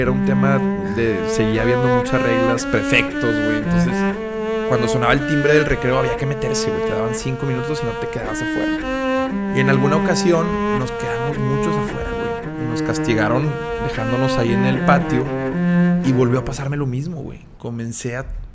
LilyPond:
\new Staff \with { instrumentName = "cello" } { \time 4/4 \tempo 4 = 116 g2 a4 b4 | c'4 cis'4 d'4 f8 g8 | a2 d'4 ais4 | a2 ais2 |
dis'4 c'4 g2 | gis4 ais4 gis4 ais4 | dis2 ais4 c'4 | g8 f8 dis8 c8 f4 ais,4 | }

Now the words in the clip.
Era un tema de. Seguía habiendo muchas reglas, prefectos, güey. Entonces cuando sonaba el timbre del recreo había que meterse, güey. Te daban cinco minutos y no te quedabas afuera. Y en alguna ocasión nos quedamos muchos afuera, güey. Y nos castigaron dejándonos ahí en el patio. Y volvió a pasarme lo mismo, güey. Comencé a,